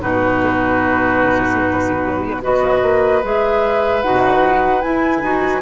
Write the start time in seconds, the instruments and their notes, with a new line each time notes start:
0.00 bassoon B2, clarinet D#4, oboe F#4, flute B4
2.41 bassoon B3, clarinet F#4, oboe B4, flute D#5
2.82 bassoon A#3
3.23 bassoon G#3, clarinet G#4, flute E5
4.02 bassoon D#4, clarinet F#4, flute F#5
4.81 clarinet E4, bassoon E4, flute G#5
5.21 bassoon D#4, clarinet F#4